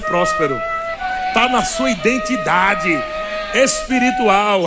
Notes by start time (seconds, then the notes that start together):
0.01 D#5
0.47 E5
0.98 F#5
1.71 E5
1.98 D#5
3.88 F#5